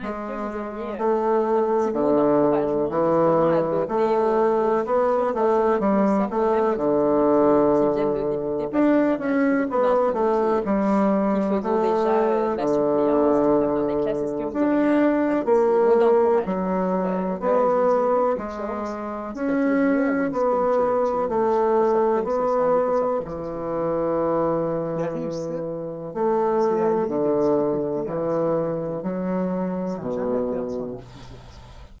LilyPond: \new Staff \with { instrumentName = "bassoon" } { \time 4/4 \tempo 4 = 62 gis4 a4 d4 e4 | a4 b8 a8 g8 a8 d4~ | d4 d'8 cis'8 b8 a8 g4 | a4 d2 d'4 |
ais4 fis4 b4 gis4 | cis'4 b4 a4 b4 | e2. a4 | d4 e4 fis4 b,4 | }